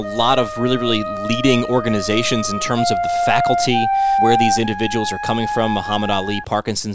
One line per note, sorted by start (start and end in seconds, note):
0.00 2.75 D#5
2.75 3.67 F5
3.68 4.60 G5
4.60 6.44 G#5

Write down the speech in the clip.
lot of really, really leading organizations in terms of the faculty, where these individuals are coming from. Muhammad Ali Parkinson